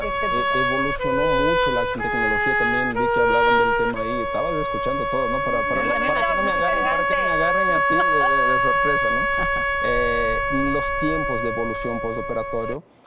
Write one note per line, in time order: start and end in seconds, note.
0.00 0.98 C#5
0.99 1.97 B4
1.98 2.94 G#4
2.94 3.93 A#4
3.94 12.76 C#5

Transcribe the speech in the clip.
Mira, estética. eh, evolucionó mucho la tecnología también. Vi que hablaban del tema ahí. Estabas escuchando todo, ¿no? Para, para, Sí, para que no me agarren, para que no me agarren así de, de- de sorpresa, ¿no? Eh, los tiempos de evolución postoperatorio.